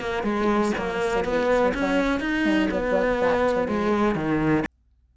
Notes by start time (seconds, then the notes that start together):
0.00 A#3
0.23 G#3
0.77 A#3
1.24 B3
1.74 C#4
2.20 D#4
2.70 B3
3.68 G#3
4.15 D#3